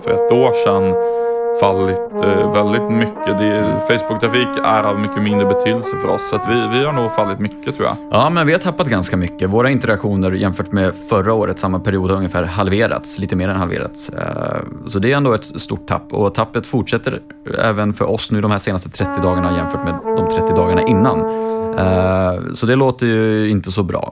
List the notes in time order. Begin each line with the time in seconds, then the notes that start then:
0.00 A#3
2.10 G#3
3.16 D#4
4.22 C#4
5.29 B3
5.83 G4
6.33 F#4
6.87 E4
7.36 D4
18.99 C#4
20.01 A3